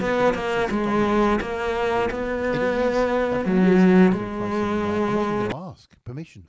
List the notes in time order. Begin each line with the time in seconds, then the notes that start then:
0.00 B3
0.34 A#3
0.70 G#3
1.40 A#3
2.10 B3
3.45 F#3
4.12 G#3